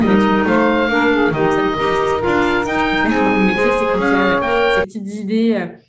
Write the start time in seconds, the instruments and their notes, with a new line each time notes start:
0.00 double bass G3, clarinet D#4, saxophone A#4, oboe D#5
0.45 double bass A3, saxophone C5, oboe F5
0.88 double bass A#3, clarinet D4, saxophone A#4
1.11 saxophone G#4
1.31 double bass D#3, clarinet D#4, saxophone G4, oboe D#5
1.75 double bass D#4, clarinet G4, saxophone A#4
2.20 double bass D4, clarinet F4, oboe F5
2.65 clarinet D#4, double bass D#4, oboe G5
3.09 double bass C4, saxophone G#4, oboe G#5
3.55 double bass G#3, clarinet G#4, saxophone C5
3.97 double bass C#4, saxophone C#5, oboe F5
4.41 double bass A#3, clarinet A#4, oboe G5